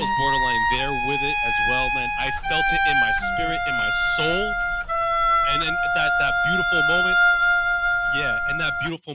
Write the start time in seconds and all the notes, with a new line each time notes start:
0.00 A#5
0.78 G#5
2.43 G5
3.21 F5
4.88 E5
5.65 F5